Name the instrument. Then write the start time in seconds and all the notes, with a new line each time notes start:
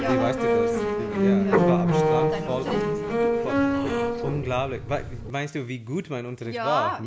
double bass
0.00 C4
0.38 A#3
0.76 G#3
1.14 G3
1.56 F3
1.89 D#3
2.71 G#3
3.10 A#3
3.46 C#4
3.87 A#3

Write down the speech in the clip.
Ja, Wie okay, weißt du das? Wie, ja, Nö. ich war am Strand. Deinen voll, Unterricht gesehen. Voll, oh, unglaublich. Meinst du, wie gut mein Unterricht ja, war ja.